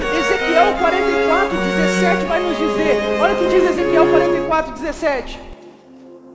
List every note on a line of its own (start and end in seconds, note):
0.00 0.39 A#3
0.00 0.75 A#4
0.00 0.38 C#5
0.00 0.75 F#5
0.38 0.77 C4
0.38 0.76 D#5
0.75 1.50 C#4
0.75 1.50 G#4
0.75 3.01 C#5
0.75 1.50 F5
1.50 2.25 F#3
1.50 2.25 A#4
1.50 2.25 F#5
2.25 3.75 G#3
2.25 3.38 G#4
2.25 3.77 D#5
3.01 3.76 C5
3.40 3.75 F#4
3.75 4.50 C#3
3.75 4.50 F4
3.75 4.53 G#4
3.75 4.52 C#5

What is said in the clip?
Ezequiel 44, 17 vai nos dizer: olha o que diz Ezequiel 44, 17.